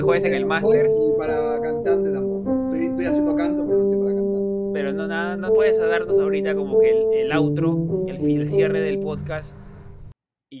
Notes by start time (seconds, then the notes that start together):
0.00 G3
0.62 A3
1.26 A#3
1.83 G3
2.45 C4
3.07 D4
3.66 G3
5.45 A3
6.08 G3
6.69 A3
7.30 D3
7.57 E3
7.90 F#3
8.19 D3
8.51 G3